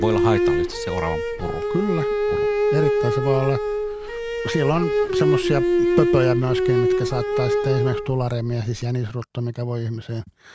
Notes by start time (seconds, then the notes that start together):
0.00 F4
0.72 A#4
1.39 G#4
4.08 A#4
4.76 G#4
5.09 F#4
5.41 F4
6.43 F#4
7.10 G#4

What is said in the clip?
Voi olla haitallista se oravan puru. Kyllä, puru. erittäin se voi olla. Siellä on semmoisia pöpöjä myöskin, mitkä saattaa sitten esimerkiksi tularemia, siis jänisrutto, mikä voi ihmiseen